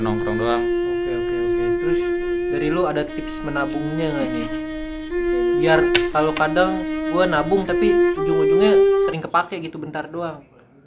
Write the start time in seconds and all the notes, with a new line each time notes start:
0.00 F4
3.08 D#4
5.10 F4
6.12 D#4
7.66 F4
8.15 G4